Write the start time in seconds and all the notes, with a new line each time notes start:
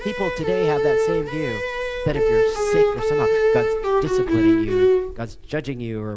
0.00 B4
0.43 A4
1.27 B4
2.15 A4
2.55 G#4
2.98 A4
3.83 G4
4.06 F#4
4.27 E4
4.67 F#4